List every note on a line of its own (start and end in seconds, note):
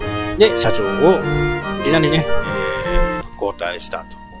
0.00 0.43 G#2
0.00 0.39 D#4
0.00 0.38 G#4
0.00 0.37 D#5
0.39 0.81 A#3
0.39 0.80 F4
0.39 1.78 A#4
0.39 0.81 D5
0.81 1.20 G3
0.81 1.21 G4
0.81 1.21 D#5
1.20 1.61 D3
1.20 1.61 F4
1.20 1.61 F5
1.61 1.82 G3
1.61 1.82 G4
1.61 2.02 D#5
1.78 2.02 A3
1.78 2.22 F4
1.78 2.18 C5
2.03 2.43 A#3
2.03 2.44 D5
2.23 2.33 G4
2.23 2.84 A#4
2.33 2.42 G#4
2.42 2.83 D#3
2.42 2.82 G4
2.42 3.21 C5
2.83 3.21 F3
2.83 3.02 F4
2.83 3.21 A4
3.02 3.21 D#4